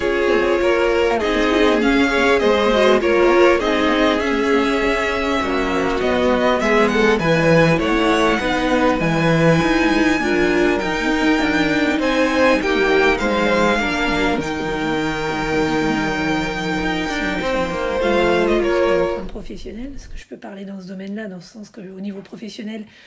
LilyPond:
<<
  \new Staff \with { instrumentName = "violin" } { \time 4/4 \tempo 4 = 100 cis''2 dis''4 f''4 | dis''4 cis''4 dis''4 e''4~ | e''2 dis''4 e''8 fis''8 | gis''4 fis''2 gis''4~ |
gis''2 g''2 | gis''4 g''4 f''2 | g''1~ | g''2 f''8. dis''16 cis''4 | }
  \new Staff \with { instrumentName = "violin" } { \time 4/4 gis'4 ais'4 gis'4. cis''8 | c''4 ais'4 gis'2~ | gis'4 fis'2 gis'8 a'8 | b'4 cis''4 b'2~ |
b'4 ais'2. | c''4 g'4 c''4 ais'4~ | ais'1~ | ais'4 c''2 ais'4 | }
  \new Staff \with { instrumentName = "viola" } { \time 4/4 f'2 dis'4 cis'8 gis'8~ | gis'8 fis'8 f'4 dis'4 cis'4~ | cis'2 b2 | e'2 dis'4 e'4~ |
e'4 f'4 dis'2~ | dis'2. d'4 | dis'1~ | dis'2 f'2 | }
  \new Staff \with { instrumentName = "cello" } { \time 4/4 cis'8 c'8 ais4 c'4 cis'4 | gis4 ais4 c'4 cis'4~ | cis'4 ais4 b4 gis4 | e4 a4 b4 e4 |
dis'4 d'4 dis'4 d'4 | c'4 ais4 gis4 ais4 | dis1 | dis'8 d'8 c'8 ais8 a4 ais4 | }
>>